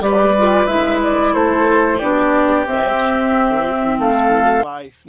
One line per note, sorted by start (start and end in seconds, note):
0.00 0.66 G3
0.00 0.33 G4
0.00 1.33 B4
0.00 0.66 D5
0.37 0.68 F4
0.66 1.34 G#3
0.66 2.00 E4
0.66 0.99 E5
1.02 1.33 D5
1.33 2.00 A3
1.33 1.97 A4
1.33 1.98 C5
1.97 2.66 B3
1.97 2.66 D4
1.97 3.95 G4
1.97 2.64 D5
2.66 3.98 C4
2.66 4.63 C4
2.66 3.99 E5
3.99 4.63 A3
3.99 4.63 A4
3.99 4.63 F5